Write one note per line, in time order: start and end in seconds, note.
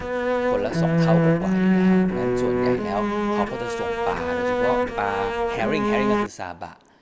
0.00 0.68 B3
0.73 1.40 E3
1.40 2.10 F#3
2.11 2.77 B2
2.77 3.47 G#3
3.47 4.17 A#3
4.17 4.87 B3
4.87 5.57 A#3
5.61 6.26 G#3